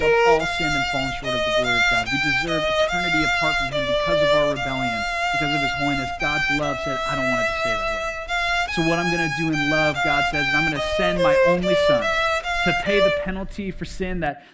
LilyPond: \new Staff \with { instrumentName = "violin" } { \time 4/4 \tempo 4 = 145 ais'4 f''2 dis''4 | f''4 g''4 dis''4 f''4~ | f''4 d''2 f''4~ | f''2. g''4 |
e''1 | f''4 gis''2 g''4 | f''4 g''4 dis''4 c''4 | d''4 e''4 f''4 d''4 | }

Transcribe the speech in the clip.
have all sinned and fallen short of the glory of God. We deserve eternity apart from Him because of our rebellion, because of His holiness. God's love said, I don't want it to stay that way. So, what I'm going to do in love, God says, is I'm going to send my only Son to pay the penalty for sin that